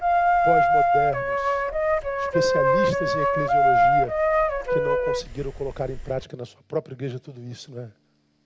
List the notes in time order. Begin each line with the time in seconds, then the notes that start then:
0.00 F5
1.12 C#5
1.71 D#5
2.03 C#5
2.32 C5
2.91 C#5
3.48 F5
4.07 D#5
4.49 C#5
4.66 B4